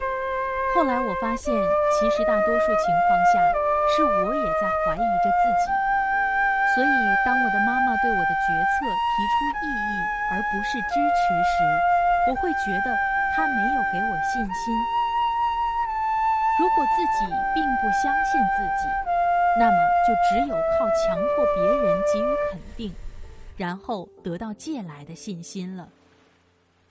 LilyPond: \new Staff \with { instrumentName = "flute" } { \time 4/4 \tempo 4 = 85 c''2 d''4 dis''4 | f''4 d''4 dis''4 f''4 | g''1~ | g''8 ais''4 gis''2 f''8~ |
f''4. g''2~ g''8~ | g''8 ais''2 a''4.~ | a''8 g''2~ g''8 f''4~ | f''4 e''4 d''2 | }